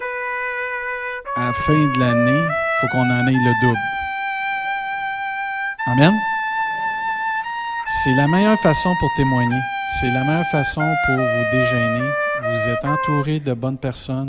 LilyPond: \new Staff \with { instrumentName = "trumpet" } { \time 4/4 \tempo 4 = 145 b'2. cis''4~ | cis''4 d''4 e''4 fis''4 | a''4 g''2.~ | g''2 a''2~ |
a''2 ais''4 a''4 | ais''2. g''4~ | g''2 f''4 dis''4~ | dis''4 d''4 dis''4 c''4 | }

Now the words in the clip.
À la fin de l'année, il faut qu'on en ait le double. Amen? C'est la meilleure façon pour témoigner. C'est la meilleure façon pour vous déjeuner. Vous êtes entouré de bonnes personnes,